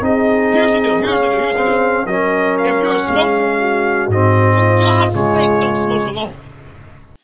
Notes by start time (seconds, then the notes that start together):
0.00 C4 D#4 G#4 D#5
1.03 C#4 F5
1.56 C4
2.05 F#3 C#4 A#4 D#5
2.58 F5
2.83 F#5
3.07 G#3 G#4 F5
3.59 F#4
4.07 G#2 C4 D#5
4.57 F4
5.12 C#3 G#3 C#5